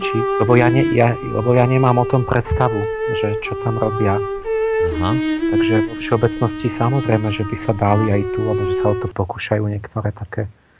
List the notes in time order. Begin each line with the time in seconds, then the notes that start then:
0.00 G4
0.48 E4
0.97 G4
2.45 A4
3.44 G4
4.44 A4
4.92 D#4
5.40 E4
5.87 D#4
7.86 D4
8.10 F#4